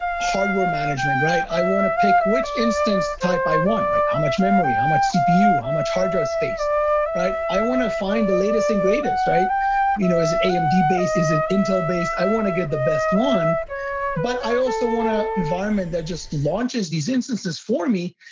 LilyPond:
\new Staff \with { instrumentName = "flute" } { \time 4/4 \tempo 4 = 123 f''2 g''4 e''4 | f''8 e''8 d''4. c''4 d''8~ | d''8 e''8 f''8 g''4 f''4 e''8~ | e''4. d''4 e''4.~ |
e''8 d''2 fis''4 g''8~ | g''8 e''4 fis''4 dis''4 e''8~ | e''2 dis''4 e''4 | cis''4 b'8 cis''8 a'2 | }